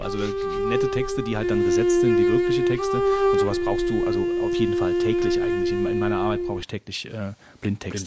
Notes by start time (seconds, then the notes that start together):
0.02 G4
1.40 F4
2.78 G4
3.49 F4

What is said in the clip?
Also da, nette Texte, die halt dann gesetzt sind wie wirkliche Texte und sowas brauchst du also auf jeden Fall täglich eigentlich. In, in meiner Arbeit brauche ich täglich äh, Blindtexte.